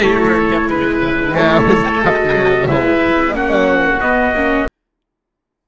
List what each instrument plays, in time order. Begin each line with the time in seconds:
0.00 double bass A3, viola E4, oboe A4, trumpet C#5
0.67 double bass G#3, oboe B4, trumpet B4
1.35 double bass A3, oboe A4, trumpet C#5
2.01 double bass G#3, viola F#4, trumpet D#5
2.34 double bass F#3
2.67 double bass G#3, viola E4, oboe B4, trumpet E5
3.32 double bass A#3, viola C#4, oboe F#4, trumpet F#5
4.00 double bass B3, viola B3, trumpet D#5
4.33 double bass A#3, viola C#4